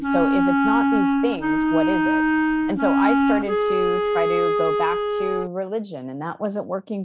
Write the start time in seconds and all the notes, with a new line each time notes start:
0.00 C#4
1.38 D#4
2.75 C#4
3.45 G#4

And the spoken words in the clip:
So if it's not these things, what is it? And so I started to try to go back to religion, and that wasn't working